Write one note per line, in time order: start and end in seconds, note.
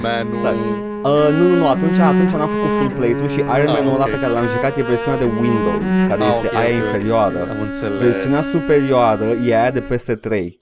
0.00 1.15 G#3
1.17 1.74 C#4
1.74 2.32 F#3
2.32 2.90 G#3
2.91 4.08 C#3
4.08 4.37 C#4
4.39 4.66 B3
4.66 5.24 A#3
5.25 5.81 G#3
5.81 6.10 F#3
6.11 6.36 G#3
6.36 6.65 A#3
6.70 7.00 B3
7.01 9.91 C#4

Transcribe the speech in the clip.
Man-ul... Uh, nu, nu, nu, atunci, atunci n-am făcut full playthrough și Iron ah, Man-ul okay. ăla pe care l-am jucat e versiunea de Windows, care ah, este okay, aia okay, inferioară. Okay, am înțeles. Versiunea superioară e aia de PS3,